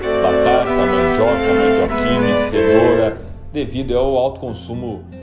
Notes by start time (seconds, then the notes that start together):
0.00 A3 C4 F#4 D5
0.62 B3 G4 E5
1.24 A3 C4 A4 F5
1.89 G#3 B3 B4 E5
2.21 D5
2.50 A3 E4 A4 C5